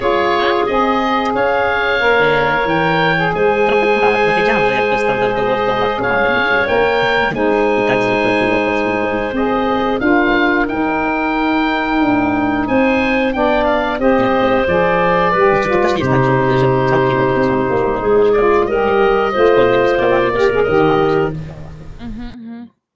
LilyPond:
<<
  \new Staff \with { instrumentName = "oboe" } { \time 4/4 \tempo 4 = 90 cis''4 dis''4 f''2 | g''4 gis''2. | dis''4 f''4 g''4 gis''4~ | gis''2 dis''4 f''4 |
g''2. gis''4 | g''8 f''8 dis''4 d''2 | c''2.~ c''8 d''8 | dis''2 d''4 dis''4 | }
  \new Staff \with { instrumentName = "clarinet" } { \time 4/4 gis'2 cis''2~ | cis''4 c''2.~ | c''4 cis''2 c''4~ | c''2. ais'4~ |
ais'2. c''4 | d''4 c''2 b'4 | g'2. gis'4 | ais'4 c''4. ais'4. | }
  \new Staff \with { instrumentName = "saxophone" } { \time 4/4 f'4 gis'2 ais'4~ | ais'8. gis'2.~ gis'16~ | gis'2 ais'4 dis'4~ | dis'2 gis'4 f'4 |
dis'1 | d'4 g'4 gis'4 g'8 f'8 | dis'2.~ dis'8 f'8 | g'4 f'4. g'16 gis'16 g'4 | }
  \new Staff \with { instrumentName = "tuba" } { \time 4/4 cis'4 c'4 cis'4 ais4 | e4 gis2.~ | gis4 cis'4 ais4 gis4~ | gis2 c'4 d'4 |
dis'2 d'4 c'4 | b4 c'4 f4 g4 | c2 c'8 ais8 gis4 | g4 a4 ais4 dis4 | }
>>